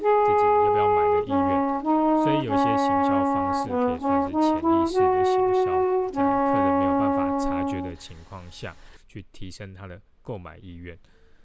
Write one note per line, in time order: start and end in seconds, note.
0.00 1.22 G#4
1.24 1.81 C#4
1.81 2.43 D#4
2.44 3.66 C#4
3.66 3.97 B3
3.98 4.29 C#4
4.30 4.60 D#4
4.60 4.90 E4
4.90 6.10 F#4
6.10 7.93 C#4